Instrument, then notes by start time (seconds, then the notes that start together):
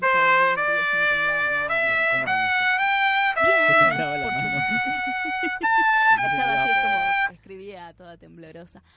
trumpet
0.02 C5
0.56 D5
1.68 E5
2.26 F#5
2.78 G5
3.36 E5
3.90 F#5
5.62 A5
6.17 G5